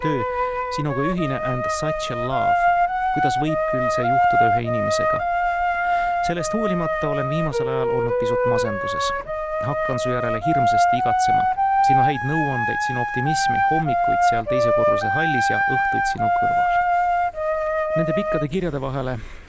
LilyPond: \new Staff \with { instrumentName = "flute" } { \time 4/4 \tempo 4 = 104 b'4. cis''8 dis''2 | f''4 fis''4 dis''4 f''4 | dis''4 f''2 dis''4~ | dis''4 ais'4 b'4 cis''4 |
dis''2 f''4 fis''4 | g''4 gis''2 g''4 | f''4 d''4 g''2 | f''2 dis''2 | }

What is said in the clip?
töö, sinuga ühine and such a love. kuidas võib küll see juhtuda ühe inimesega? Sellest hoolimata olen viimasel ajal olnud pisut masenduses. hakkan su järele hirmsasti igatsema. sinu häid nõuandeid, sinu optimismi, hommikuid seal teise korruse hallis ja õhtuid sinu kõrval. Nende pikkade kirjade vahele